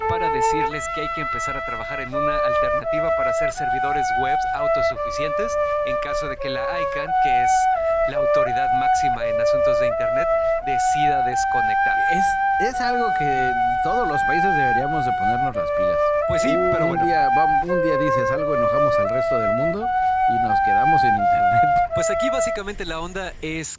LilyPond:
\new Staff \with { instrumentName = "flute" } { \time 4/4 \tempo 4 = 85 a'4 e''2 d''4 | e''4 fis''4. e''8 d''4~ | d''4 cis''4 fis''4 e''8 d''8 | fis''4 d''4 e''4 fis''4 |
g''2 fis''2 | g''4 fis''4 d''4 e''4 | g''4 c''4 d''4 e''4 | fis''4 g''4 f''4 e''4 | }